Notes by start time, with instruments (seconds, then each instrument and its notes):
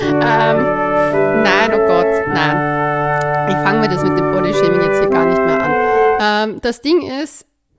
0.00 tuba D3, horn D4, trumpet F#4, flute D5
0.54 tuba F#3, trumpet A4
1.10 tuba G3, trumpet B4, flute E5
1.68 tuba A3, horn C#4, trumpet A4
2.25 tuba D3, horn D4, flute F#5
3.93 tuba D4, horn F#4, flute D5
4.50 tuba G3, horn G4, trumpet B4
5.08 tuba C4, trumpet C5, flute E5
5.63 tuba B3, horn A4, flute F#5
5.92 tuba A3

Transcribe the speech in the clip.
Ähm, nein, oh Gott, nein. Ich fange mir das mit dem Bodyshaming jetzt hier gar nicht mehr an. Ähm, das Ding ist,